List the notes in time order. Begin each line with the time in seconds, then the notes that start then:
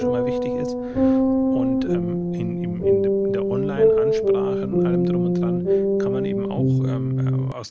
0.00 B3
0.95 C4
1.86 F3
2.82 G3
3.76 A3
4.23 G3
4.71 F3
5.64 G3
6.56 C3